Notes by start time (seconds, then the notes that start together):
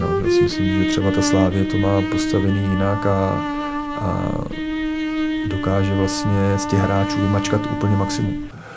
0.00 G4
0.24 F4
0.51 D#4
1.00 D4
1.50 D#4
2.47 D4
4.52 D#4
5.49 D4